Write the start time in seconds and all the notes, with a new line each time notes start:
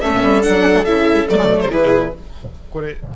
0.00 A3 C#4 A4 E5
0.22 G3
0.42 F#3 D4 F#5
0.84 C#3 E4 E5
1.28 F#3 A3 D5
1.60 C5
1.70 E3 E4 G#4 B4